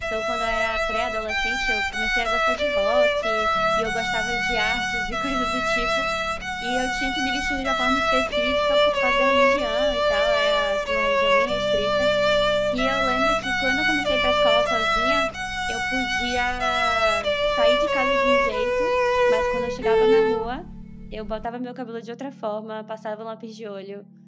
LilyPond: \new Staff \with { instrumentName = "violin" } { \time 4/4 \tempo 4 = 94 e''2 g''4 fis''8 e''8 | d''4 e''4 fis''2 | e''2 fis''2 | e''4 d''4 cis''4 d''4~ |
d''4 cis''4 d''2 | e''4 fis''4 d''4 e''4 | fis''2 e''4 d''4 | cis''4 b'2 a'4 | }